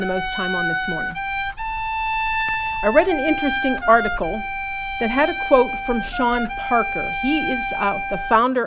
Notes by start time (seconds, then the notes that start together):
0.00 F#5
1.14 G5
1.57 A5
3.08 G5
3.80 F5
4.23 G5
6.11 F5
6.48 G5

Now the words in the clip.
the most time on this morning. I read an interesting article that had a quote from Sean Parker. He is uh, the founder